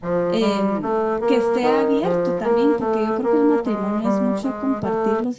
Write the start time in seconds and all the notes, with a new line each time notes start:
0.02 F3
0.40 G3
0.82 A3
1.20 A#3
1.61 D#3
2.02 F3
2.43 A#3
2.79 A3
3.23 A#3
3.64 G#3
4.03 G3
4.42 G#3
4.82 A3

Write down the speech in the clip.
em, que esté abierto también, porque yo creo que el matrimonio es mucho compartir los